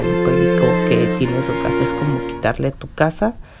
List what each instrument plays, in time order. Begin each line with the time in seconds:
0.00 cello F3, viola F4, violin A4 C5
0.60 viola D#4
1.22 cello A#2, viola C#4, violin F4 A#4